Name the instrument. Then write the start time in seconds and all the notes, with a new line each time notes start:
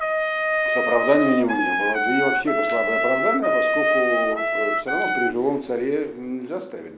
trumpet
0.00 D#5
1.48 G#5
1.94 F#5
2.46 E5
3.42 D#5
4.35 E5
4.86 F#5